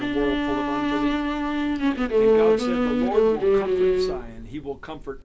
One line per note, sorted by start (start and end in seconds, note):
0.00 1.79 D4
1.79 1.93 C#4
1.96 2.10 B3
2.10 2.58 A3
2.58 3.11 B3
3.12 3.38 A3
3.41 3.65 G3
3.65 4.17 F#3